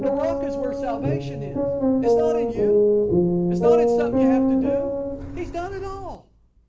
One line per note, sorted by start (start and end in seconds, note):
0.00 1.03 C#4
1.04 1.55 C#3
1.55 1.80 C#4
1.80 2.03 C4
2.03 2.54 A#3
2.57 3.08 G#3
3.10 3.60 F3
3.60 4.11 A#3
4.12 4.63 C4
4.64 5.15 C#4